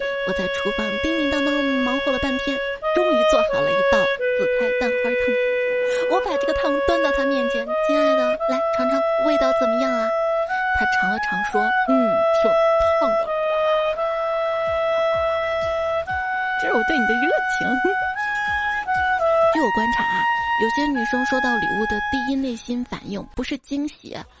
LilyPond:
\new Staff \with { instrumentName = "clarinet" } { \time 4/4 \tempo 4 = 86 cis''1 | dis''4 cis''4 b'2~ | b'4 cis''2 dis''4 | e''2. fis''4 |
gis''8 fis''8 e''2 dis''4 | e''2. fis''4~ | fis''2 gis''4 fis''8 e''8 | ais''2 gis''2 | }